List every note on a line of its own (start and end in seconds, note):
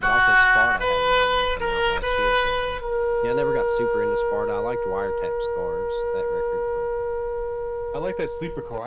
0.01 0.79 F#4
0.79 1.59 B4
1.59 1.99 A#4
2.02 2.81 B4
2.81 8.78 A#4